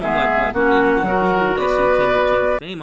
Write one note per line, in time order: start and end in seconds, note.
0.00 0.53 G#3
0.00 0.53 B3
0.00 0.53 G#4
0.00 0.52 E5
0.53 1.02 A#3
0.53 1.05 C#4
0.53 1.06 F#4
0.53 1.56 F#5
1.02 1.54 F#3
1.02 2.59 F#4
1.02 1.59 A#4
1.56 2.59 B3
1.56 2.59 B4
1.56 2.59 D5